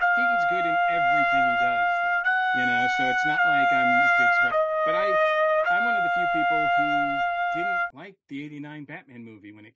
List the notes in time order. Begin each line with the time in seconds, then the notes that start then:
0.00 F5
2.24 F#5
3.37 F5
4.51 D#5
5.64 F5